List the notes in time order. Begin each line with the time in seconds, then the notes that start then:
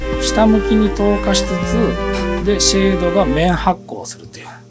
0.00 C4 D#4 G4 C5
0.47 A#3 D4 G4
0.97 G#3 D#4 C5
1.22 G3
1.45 F3 G#4 D5
1.93 G3 G4 B4
2.19 F4
2.44 C3 D#4 G4 C5
2.92 C4
3.20 A4